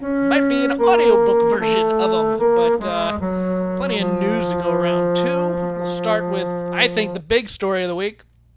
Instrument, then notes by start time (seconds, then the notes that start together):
bassoon
0.00 C#4
0.78 A#3
1.59 A3
2.38 A#3
2.79 G#3
3.20 F#3
3.98 F3